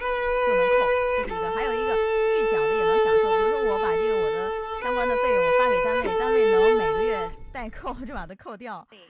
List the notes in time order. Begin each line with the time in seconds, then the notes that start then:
0.00 B4
1.29 A4
4.81 B4
6.06 A4